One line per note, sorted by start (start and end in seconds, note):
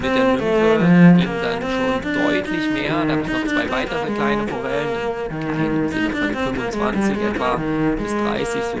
0.02 0.39 C4
0.39 0.80 A3
0.80 1.20 F3
1.24 1.61 A#3
1.61 2.02 C4
2.03 2.44 D4
2.44 2.85 D#4
2.88 3.27 D#3
3.27 3.46 D#4
3.46 3.66 D4
3.68 3.87 C4
3.87 4.06 A#3
4.06 4.47 G#3
4.50 5.29 A#3
5.29 5.91 D#3
5.91 6.11 D#4
6.12 6.33 D4
6.33 6.54 C4
6.56 6.73 A#3
6.73 6.93 G#3
6.94 7.14 G3
7.14 7.35 G#3
7.37 7.56 A#3
7.56 7.97 D#3
7.98 8.36 G#3
8.36 8.76 A#3